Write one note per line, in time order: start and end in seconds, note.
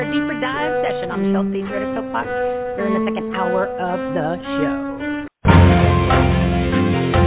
0.00 0.56 D4
0.56 1.12 B3
1.12 1.67 G3
1.68 2.23 C4
2.23 2.78 B3
2.78 3.33 A3
3.33 3.88 B3
3.88 4.43 C4
4.43 4.98 C#4
4.99 5.27 D4